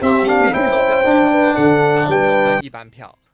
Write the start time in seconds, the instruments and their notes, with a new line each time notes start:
0.00 trombone C4, tuba C4, horn G4, trumpet E5
0.26 trombone D4, trumpet F5
0.51 tuba C#4, trombone E4, horn C5, trumpet G5
1.04 tuba D4, trombone D4
1.30 horn B4
1.54 tuba D3, horn A4, trumpet F#5
2.08 tuba G3, horn B4, trumpet G5